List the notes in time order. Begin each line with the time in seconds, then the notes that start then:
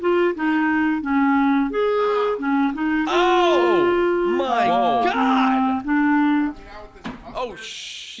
0.00 F4
0.35 D#4
1.01 C#4
1.70 G#4
2.38 C#4
2.73 D#4
3.09 F4
4.45 A#3
5.13 C4
5.84 D4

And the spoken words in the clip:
Damn it. Ah. Oh, Oh, my Whoa. God! You help me out with this. oh, shh.